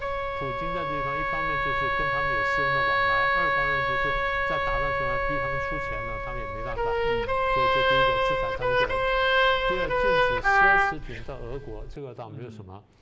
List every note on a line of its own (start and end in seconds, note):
0.00 6.76 C#5
6.76 7.27 A#4
7.27 8.57 C5
8.60 8.86 B4
8.88 9.88 C5
9.88 10.41 B4
10.43 10.95 G4